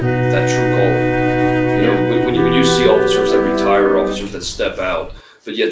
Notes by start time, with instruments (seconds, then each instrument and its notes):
0.00 tuba B2, cello D#4, flute F#4, clarinet B4
2.32 tuba E3, cello B3, clarinet G4
2.82 tuba F#3
3.25 tuba G3, flute E4
3.74 flute D#4